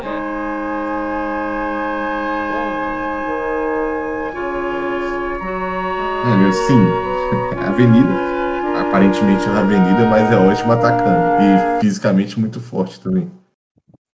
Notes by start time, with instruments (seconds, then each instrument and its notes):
0.00 bassoon G#3, clarinet D#4, oboe C5, flute G#5
3.25 bassoon D#3
4.33 bassoon C#3, clarinet F4, oboe C#5
5.38 bassoon F#3, clarinet F#4, flute A#5
5.97 bassoon G#3
6.49 bassoon A#3
7.02 bassoon B3
7.53 bassoon C#4, clarinet F4, flute G#5
8.08 oboe B4
8.61 bassoon D4, oboe A#4
9.66 bassoon D#4, clarinet D#4, flute F#5
10.75 bassoon A#3, clarinet D4, flute F5
11.31 oboe G#4